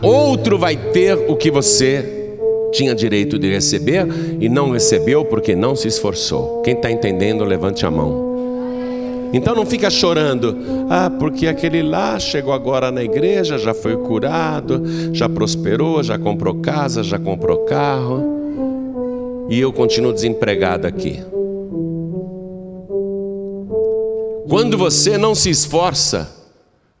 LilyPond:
\new Staff \with { instrumentName = "tuba" } { \time 4/4 \tempo 4 = 76 a,4 a4 gis4 a4 | d4 e4 a2 | ais2 b2~ | b4. c'4 cis'4.~ |
cis'8 a4 b4 e4.~ | e2 a4 d'8 c'8 | b4 a4 g8 fis8 g8 e8 | fis4 g4 a4 d4 | }